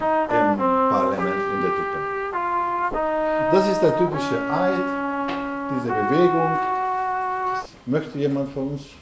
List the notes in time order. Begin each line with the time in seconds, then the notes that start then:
0.00 D#4
0.29 D4
0.58 C4
1.18 G4
2.33 F4
2.94 D#4
4.13 C#4
5.88 F#4